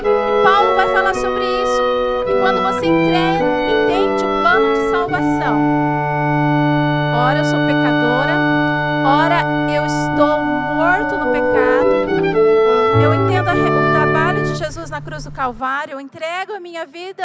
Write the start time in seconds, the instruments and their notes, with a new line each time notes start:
0.00 tuba G#3, saxophone G#4, horn B4, oboe E5
0.54 tuba A#3, saxophone F#4, horn C#5
1.13 tuba B3, horn B4, oboe D#5
2.25 tuba G3, saxophone B3, oboe E5
2.51 tuba F#3
2.81 tuba E3, saxophone E4, oboe G5
3.36 tuba B3, saxophone D4, oboe F#5
3.67 tuba A3
3.93 tuba G3, oboe E5
4.49 tuba A3, saxophone C#4, horn A4
5.07 tuba D3, saxophone D4, oboe F#5
10.12 tuba D4
10.96 tuba C#4
11.23 tuba B3, horn B4
11.51 tuba A3
11.79 tuba G3, oboe E5
12.06 tuba E3, horn G4, oboe F#5
12.23 oboe G5
12.32 tuba A3, horn A4, oboe E5
12.62 saxophone B3
12.88 tuba A2, saxophone C#4
13.15 horn G4
13.33 oboe D5
13.47 tuba D3, saxophone A3, horn F#4